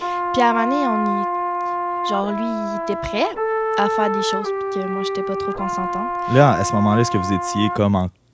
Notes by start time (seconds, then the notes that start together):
0.00 F4
2.23 E4
3.36 A4
4.44 G4
5.57 F4